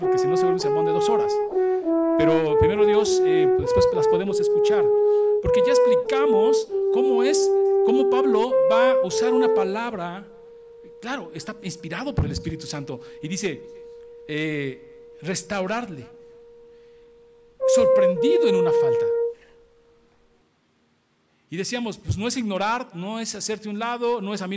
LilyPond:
\new Staff \with { instrumentName = "horn" } { \time 4/4 \tempo 4 = 99 fis'4 gis'4. fis'8 e'4 | a'8 gis'8 fis'4 b'8 a'8 gis'4~ | gis'4 b'4 a'4 g'4~ | g'2 c''4 a'4 |
ais'1~ | ais'1~ | ais'1~ | ais'4 c''4 ais'2 | }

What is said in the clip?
Porque si no se vuelve un sermón de dos horas. Pero primero Dios, eh, pues después las podemos escuchar. Porque ya explicamos cómo es, cómo Pablo va a usar una palabra, claro, está inspirado por el Espíritu Santo, y dice, eh, restaurarle sorprendido en una falta. Y decíamos, pues no es ignorar, no es hacerte un lado, no es a mí